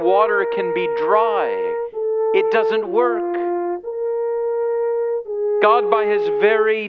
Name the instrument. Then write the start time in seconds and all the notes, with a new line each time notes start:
horn
0.00 A#4
1.93 A4
2.85 F4
3.83 A#4
5.25 G#4